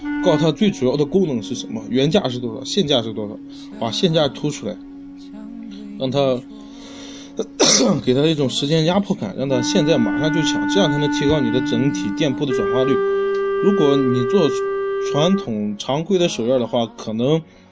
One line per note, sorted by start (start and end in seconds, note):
0.00 0.47 D4
0.47 9.47 C#4
9.47 12.47 D4
12.47 15.47 G4